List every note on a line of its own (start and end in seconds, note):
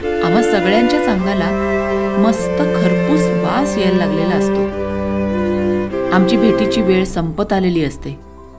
0.00 1.18 D4
0.00 1.18 F4
0.00 0.59 A4
0.00 1.20 F5
0.59 1.18 B4
1.18 2.36 G3
1.18 2.33 G4
1.18 4.71 C5
1.18 2.40 E5
2.33 3.53 F3
2.33 3.51 A4
2.40 5.90 D5
3.53 4.70 G3
3.53 5.29 G4
4.70 5.88 G2
4.70 5.89 B4
5.30 5.88 F4
5.89 7.07 C3
5.89 7.07 E4
5.89 7.07 G4
5.89 7.08 C5